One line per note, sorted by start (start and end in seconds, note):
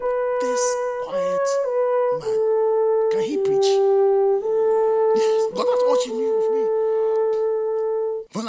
0.00 1.09 B4
1.09 1.64 C#5
1.64 2.19 B4
2.22 3.31 A4
3.31 4.41 G4
4.41 5.51 A4
5.51 6.07 B4
6.07 8.27 A4